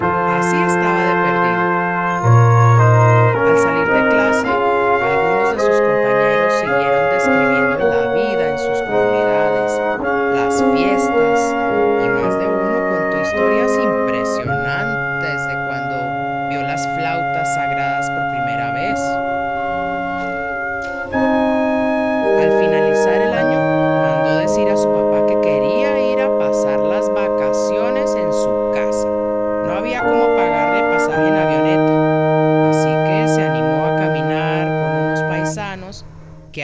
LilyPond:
<<
  \new Staff \with { instrumentName = "trumpet" } { \time 4/4 \tempo 4 = 54 c''2 cis''8 c''8 ais'4 | f''4 dis''4 f''4 fis''4~ | fis''4 f''2 dis''4~ | dis''4 f''2.~ |
f''2. gis''4~ | gis''4 g''4 gis''2~ | gis''2. f''4 | g''1 | }
  \new Staff \with { instrumentName = "horn" } { \time 4/4 a'2 ais'2 | gis'8 ais'8 c''4 cis''2 | c''4 gis'4 ais'2 | gis'1~ |
gis'1 | ais'4 cis''4 c''2~ | c''2. ais'4~ | ais'1 | }
  \new Staff \with { instrumentName = "trombone" } { \time 4/4 f'2~ f'8 dis'8 cis'8 dis'8 | f'8 fis'8 gis'2 ais'4 | dis'4 cis'2. | c'4 cis'2.~ |
cis'2. dis'4~ | dis'1~ | dis'2. d'4 | dis'1 | }
  \new Staff \with { instrumentName = "tuba" } { \time 4/4 f2 ais,4 ais8 c'8 | cis'4 gis4 cis'8 c'8 ais4 | gis4 cis'8 c'8 ais8 gis8 fis4 | gis4 cis2.~ |
cis4 cis'2 c'4 | g4 dis4 gis2~ | gis2. ais4 | dis1 | }
>>